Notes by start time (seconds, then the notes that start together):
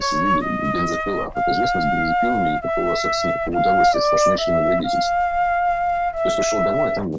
0.00 C#5
0.40 D#5
1.34 F5
2.61 E5
3.53 F5
3.93 D5
4.37 E5
4.83 F5
6.13 E5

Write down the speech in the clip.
сидит бензопила. Как известно, с бензопилами никакого секса, никакого удовольствия. Это сплошное членовредительство. То есть пришел домой, а там